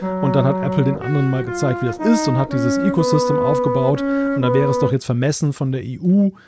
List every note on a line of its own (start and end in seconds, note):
0.00 0.98 F#3
1.00 1.46 F#4
1.46 1.95 F4
1.98 2.47 D#4
2.48 2.95 C#4
2.95 3.93 B3
3.93 4.40 C#4
4.40 4.90 B3